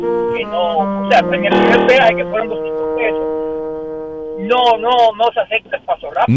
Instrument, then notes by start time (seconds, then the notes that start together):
bassoon
0.00 A#3
0.40 G#3
0.76 G3
1.19 F3
1.55 D#3
1.97 F3
2.36 D#3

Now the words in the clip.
que no, o sea, en el primer peaje que fueron 200 pesos, no, no, no se acepta el paso rápido.